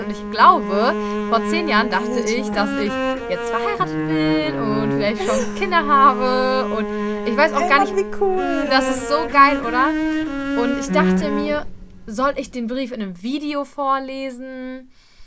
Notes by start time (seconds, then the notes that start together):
0.00 G#3
2.55 C#4
2.87 C4
3.17 A#3
3.79 D#3
4.42 C#3
5.06 G#3
8.37 C#4
8.67 C4
8.97 A#3
9.32 C#4
9.63 D#4
10.26 C#4
10.88 F#3
11.20 G#3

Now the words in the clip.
Und ich glaube, vor zehn Jahren dachte Alter. ich, dass ich jetzt verheiratet bin und vielleicht schon Kinder habe. Und ich weiß auch Ey, gar nicht, wie cool. das ist so geil, oder? Und ich dachte mir, soll ich den Brief in einem Video vorlesen?